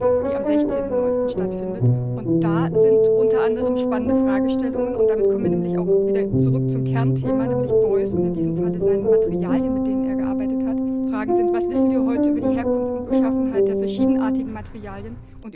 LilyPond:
\new Staff \with { instrumentName = "tuba" } { \time 4/4 \tempo 4 = 133 b8 cis'8 d'8 cis'8 b4 fis4 | b,4 e4 a2 | b4 c'4. b8 a8 g8 | f4 g4 c2 |
c'8 b8 a8 g8 f8 e8 f8 g8 | a8 f8 c'2.~ | c'4 f'4 c'4 d'8 c'8 | b4 c'4 g4 c'4 | }